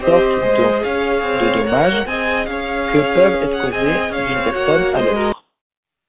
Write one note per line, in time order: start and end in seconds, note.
0.00 0.41 C4
0.00 0.40 G4
0.00 0.83 C5
0.00 0.83 D#5
0.40 0.83 G#3
0.40 1.64 G#4
0.83 1.21 C#4
0.83 2.06 C#5
0.83 1.65 F5
1.21 1.63 C4
1.64 2.05 A#3
1.64 2.05 A#4
1.64 2.07 F#5
2.05 2.47 C4
2.05 4.51 G#4
2.05 2.49 D#5
2.05 2.45 G#5
2.45 3.70 C#4
2.45 3.72 C#5
2.45 3.48 F5
3.52 3.71 F#5
3.71 4.09 C4
3.71 4.14 D#5
3.71 4.12 G#5
4.09 4.30 C#4
4.09 4.94 C#5
4.09 4.53 F5
4.34 4.55 C4
4.51 4.96 A#3
4.51 5.02 F#4
4.51 4.95 F#5
4.94 5.32 G#3
4.94 5.14 C5
4.94 5.32 D#5
5.05 5.14 G#4
5.14 5.32 F#4
5.14 5.32 A#4